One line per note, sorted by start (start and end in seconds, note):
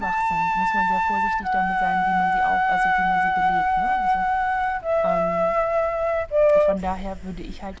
0.00 1.42 A5
1.42 4.81 F#5
4.81 6.27 E5
6.30 6.78 D5